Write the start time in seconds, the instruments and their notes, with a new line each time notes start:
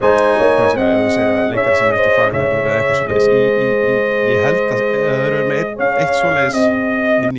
0.00 tuba G#3, trombone D#4, horn C5, trumpet G#5
0.36 tuba A#3, horn C#5
0.75 tuba C4, trombone G#4, horn D#5, trumpet F#5
1.53 tuba C#4, horn C#5, trumpet E5
1.92 horn C5, trumpet D#5
2.31 tuba C#3, horn C#5, trumpet E5
3.07 tuba G#3, horn C5, trumpet D#5
5.75 tuba C#4, horn C#5, trumpet F5
6.53 tuba C4, trumpet D#5, horn D#5